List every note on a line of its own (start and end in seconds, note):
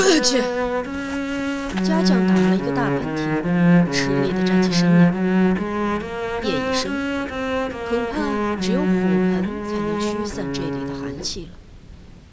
0.00 0.85 B3
0.85 1.71 C#4
1.73 2.58 F#3
2.58 3.01 C#3
3.02 3.44 D#3
3.44 3.86 F3
3.86 4.29 C#3
4.30 4.70 F#3
4.70 5.13 F3
5.13 5.56 F#3
5.58 6.00 G#3
6.01 6.42 A#3
6.42 6.85 C4
6.86 7.29 C#4
7.29 7.71 C4
7.71 8.14 A#3
8.17 8.58 G#3
8.58 9.43 F#3
9.45 10.31 G#3
10.31 11.17 C#3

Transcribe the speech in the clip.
切！家将打了一个大喷嚏，吃力的站起身来。夜已深，恐怕只有火盆才能驱散这里的寒气了。